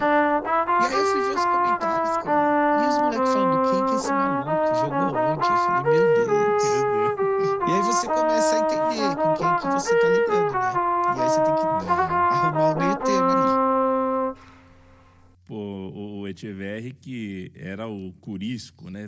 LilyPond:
\new Staff \with { instrumentName = "trombone" } { \time 4/4 \tempo 4 = 134 d'4 e'8 f'8 g'4 f'4 | e'4 d'2 c'4~ | c'4 cis'4 dis'4 cis'8 dis'8 | f'4 ais'4 gis'2 |
g'4 f'4 dis'2 | cis'8 dis'8 f'8 cis'8 ais'4 gis'8 fis'8 | f'4 dis'4. f'16 fis'16 f'4 | dis'8 cis'8 c'2. | }